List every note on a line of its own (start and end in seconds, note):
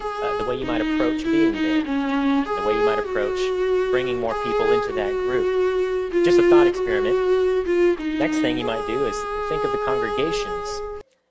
0.00 0.61 G#4
0.62 1.23 D#4
1.24 1.53 E4
1.53 1.84 D#4
1.85 2.45 C#4
2.45 3.04 G#4
3.04 4.26 F#4
4.30 4.88 G#4
4.88 6.11 F#4
6.12 6.73 F4
6.73 7.65 F#4
7.65 7.96 F4
7.98 8.59 D#4
8.59 11.01 G#4